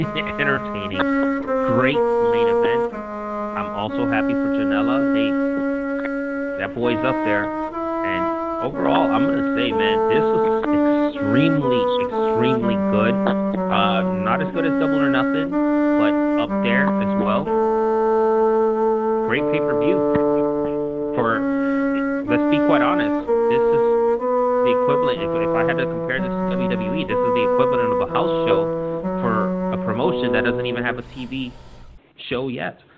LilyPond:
\new Staff \with { instrumentName = "bassoon" } { \time 4/4 \tempo 4 = 62 gis4 cis'8 c'8 ais4 gis4 | cis'2. dis'4 | e'4 cis'4 a4 d'8 cis'8 | b8 a8 g4 fis4 cis'4 |
d'4 g4 a2 | d2 cis'4 d'4 | ais4 b4 e4 fis4 | b4 e4 fis4 b,4 | }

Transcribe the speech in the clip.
entertaining. Great main event. I'm also happy for Janela. Hey, that boy's up there. And overall, I'm gonna say, man, this was extremely, extremely good. Uh, not as good as Double or Nothing, but up there as well. Great pay per view. For let's be quite honest, this is the equivalent. If if I had to compare this to WWE, this is the equivalent of a house show for a promotion that doesn't even have a TV show yet.